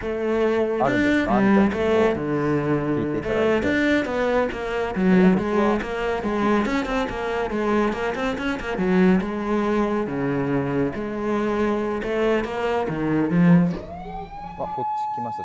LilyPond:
\new Staff \with { instrumentName = "cello" } { \time 4/4 \tempo 4 = 140 a2 d'4 g4 | a4 d2~ d8 a8~ | a8 d'4 b4 ais4 fis8~ | fis8 gis4 ais4 gis4 cis'8 |
c'8 ais4 gis4 ais8 c'8 cis'8 | ais8 fis4 gis2 cis8~ | cis4. gis2~ gis8 | a4 ais4 dis4 f4 | }